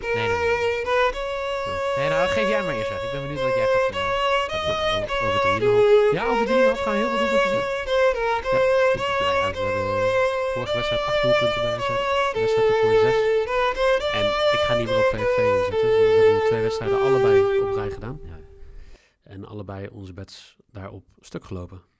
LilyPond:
\new Staff \with { instrumentName = "violin" } { \time 4/4 \tempo 4 = 107 ais'4. b'8 cis''2~ | cis''2 c''4 cis''4 | dis''4 cis''4 gis'4 ais'8 c''8 | cis''2 c''8 ais'8 c''4 |
cis''4 c''2 d''4~ | d''4 cis''4 a'2 | b'8 c''8 d''4. c''8 b'4 | a'2 g'2 | }